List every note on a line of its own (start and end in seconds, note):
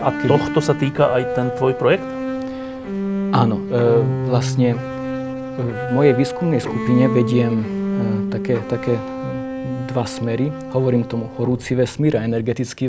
0.00 0.95 D4
1.00 1.92 B3
1.92 2.84 C4
2.84 3.79 G3
3.82 4.74 C3
4.74 5.69 C4
5.70 6.65 B3
6.67 7.62 A3
7.62 8.57 G3
8.58 11.43 C4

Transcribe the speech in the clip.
a Keby... tohto sa týka aj ten tvoj projekt? Áno, e, vlastne e, v mojej výskumnej skupine vediem e, také, také dva smery. Hovorím tomu horúci vesmír a energetický